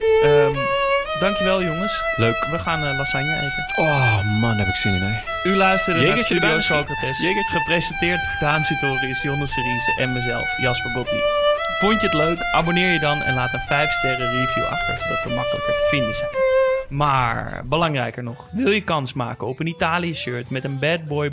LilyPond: \new Staff \with { instrumentName = "violin" } { \time 4/4 \tempo 4 = 114 a'4 cis''4 dis''4 e''4~ | e''4 fis''2 g''4 | fis''2 e''2 | fis''4 a''2 g''4~ |
g''2 a''4 fis''4~ | fis''4 d''4 e''4. f''8 | g''2 f''4 e''4 | f''8 e''8 d''2 c''4 | }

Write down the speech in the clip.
Ehm, dankjewel jongens. Leuk. We gaan eh, lasagne eten. Oh man, heb ik zin in, hè? U luisterde naar Studio? Socrates. Gepresenteerd door Daan Sitorius, Jonne Seriese en mezelf, Jasper Gottlieb. Vond je het leuk? Abonneer je dan en laat een 5 sterren review achter, zodat we makkelijker te vinden zijn. Maar belangrijker nog, wil je kans maken op een Italië shirt met een bad boy